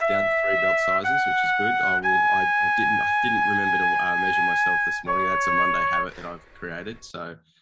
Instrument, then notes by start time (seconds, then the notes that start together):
trumpet
0.00 E5
1.03 F#5
2.02 G#5
5.06 C#5